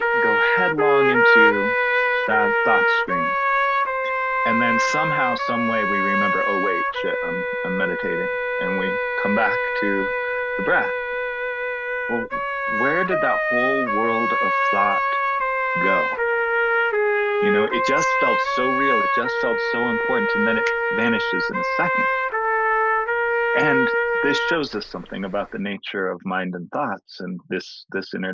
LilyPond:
\new Staff \with { instrumentName = "trumpet" } { \time 4/4 \tempo 4 = 78 ais'4 gis'8 ais'8 b'4 ais'4 | cis''4 c''2 cis''4~ | cis''4 b'2.~ | b'1 |
cis''4 dis''4 cis''2 | c''4 ais'4 gis'4 c''4 | cis''4 ais'2. | c''4 a'4 ais'2 | }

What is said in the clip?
go headlong into that thought stream. And then somehow, some way we remember, oh wait, shit, I'm I'm meditating. And we come back to the breath. Well, where did that whole world of thought go? You know, it just felt so real. It just felt so important. And then it vanishes in a second. And this shows us something about the nature of mind and thoughts and this this inner